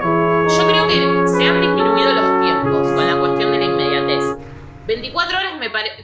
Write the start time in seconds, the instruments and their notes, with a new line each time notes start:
0.00 tuba E3, trombone E4, horn G#4, trumpet C#5
0.44 trombone D#4
0.89 tuba F3, trombone C#4
1.33 trumpet B4
1.74 tuba F#3, trumpet A4
2.19 horn F#4
2.63 tuba C#3, horn F4, trumpet G#4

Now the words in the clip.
yo creo que se han disminuido los tiempos con la cuestión de la inmediatez. 24 horas me parece.